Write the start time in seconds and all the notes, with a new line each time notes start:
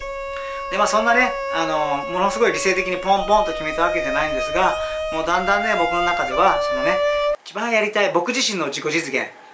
0.00 C#5
3.16 D#5
5.28 F5
6.31 D5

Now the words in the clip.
でまあそんなねあのものすごい理性的にポンポンと決めたわけじゃないんですがもうだんだんね僕の中ではそのね一番やりたい僕自身の自己実現